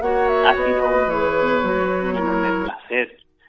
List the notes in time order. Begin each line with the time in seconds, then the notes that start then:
0.00 A#3 F#4 C#5 F#5
0.27 E5
0.55 B3 D#5
0.82 B4
1.06 E3 G#4 C#5
1.63 F#3 F#4
2.14 E4 A#4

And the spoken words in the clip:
ha sido un, enorme placer